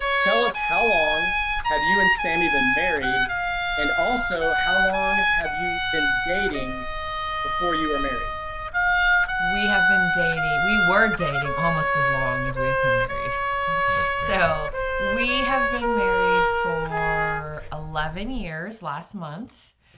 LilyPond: \new Staff \with { instrumentName = "oboe" } { \time 4/4 \tempo 4 = 110 cis''4 gis''2 ais''4 | gis''4. fis''8 f''2 | fis''4 gis''4 fis''2 | dis''1 |
f''4 fis''2 f''4~ | f''8 dis''16 f''16 cis''2 c''4 | cis''2. c''4 | cis''4 ais'2 gis'4 | }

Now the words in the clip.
Tell us how long have you and Sammy been married? And also, how long have you been dating before you were married? We have been dating, we were dating almost as long as we've been married. So we have been married for 11 years last month,